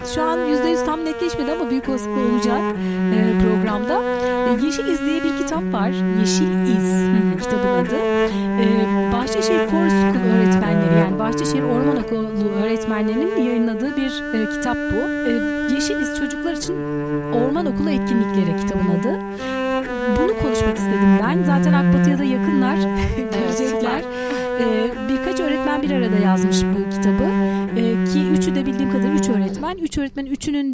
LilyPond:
\new Staff \with { instrumentName = "cello" } { \time 4/4 \tempo 4 = 65 b4 ais4 gis4 fis4 | b4 cis'4 fis2 | b8 a8 g4 a8 g8 fis8 e8 | d4 a2 d'4~ |
d'2 d4 g4~ | g4 c'8 b8 a8 g8 f4 | g4 a4 b4 c'4 | fis4 g4 fis4 g4 | }